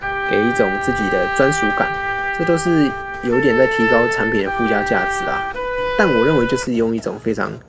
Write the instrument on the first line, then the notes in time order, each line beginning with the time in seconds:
oboe
0.01 G4
3.30 A4
4.45 G4
5.54 B4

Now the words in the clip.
给一种自己的专属感，这都是有一点在提高产品的附加价值啊。但我认为就是用一种非常